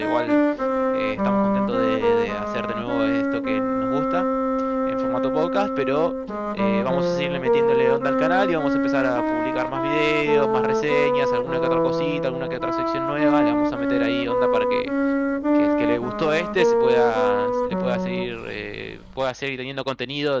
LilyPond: \new Staff \with { instrumentName = "bassoon" } { \time 4/4 \tempo 4 = 105 dis'8 d'8 c'4 g4 c'8 ais8 | gis4 cis'4 c'2~ | c'2. gis8 g8 | f4 ais4 c'4 cis'4 |
dis'4 e'4 a4 b4 | e2 e'4 d'4 | cis'4 b4 cis'4 d'4 | gis4 ais4 b4 fis4 | }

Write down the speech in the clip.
igual eh, estamos contentos de, hacer de nuevo esto que nos gusta en formato podcast, pero eh, vamos a seguirle metiéndole onda al canal y vamos a empezar a publicar más videos, más reseñas, alguna que otra cosita, alguna que otra sección nueva. Le vamos a meter ahí onda para que, el que le gustó este se pueda, le pueda seguir, eh, pueda seguir teniendo contenido